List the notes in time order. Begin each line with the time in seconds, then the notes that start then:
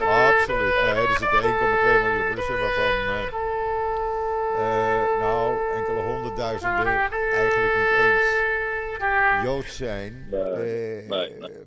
0.00 A4
0.48 B4
0.95 C#5
1.21 D5
1.42 A4
2.37 B4
3.32 A4
6.61 F4
6.84 G4
7.11 A4
9.00 G4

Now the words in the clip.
Absoluut. Nee, er zitten 1,2 miljoen Russen, waarvan nou enkele honderdduizenden eigenlijk niet eens Joods zijn. Nee, nee, nee.